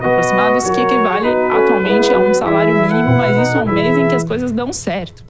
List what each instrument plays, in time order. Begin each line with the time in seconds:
0.00 tuba B3, trombone F#4, horn B4, trumpet D#5
0.63 tuba F#3, horn A#4, trumpet C#5
1.09 horn G#4
1.22 tuba B3, trombone D#4, horn F#4, trumpet B4
1.51 tuba A3, trombone C#4
1.84 tuba G#3, trombone B3, horn E4
2.13 tuba F#3, horn F#4
2.42 tuba E3, trombone E4, horn G#4, trumpet E5
2.89 horn A4, trumpet F#5
3.05 tuba B2, horn B4
3.35 trombone D#4
3.52 horn A4
3.65 tuba E3, trombone E4, horn G#4, trumpet E5